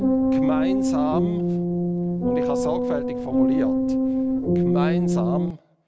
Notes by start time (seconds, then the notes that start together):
0.00 C4
1.11 F3
2.21 B3
3.31 C4
4.45 F3